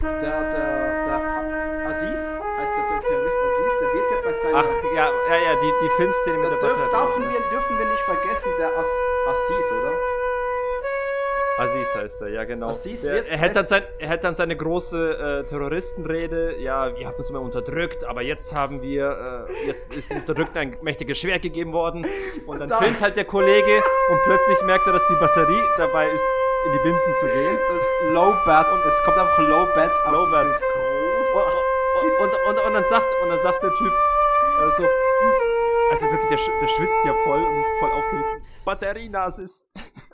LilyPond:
\new Staff \with { instrumentName = "flute" } { \time 4/4 \tempo 4 = 50 dis'2 gis'8 b'4 ais'8 | b'2 cis''4 b'4~ | b'4 cis''4 b'2~ | b'1~ |
b'2.~ b'8 c''8~ | c''8 d''4 c''2 d''8~ | d''4. c''2~ c''8 | d''4 c''8 ais'8 a'2 | }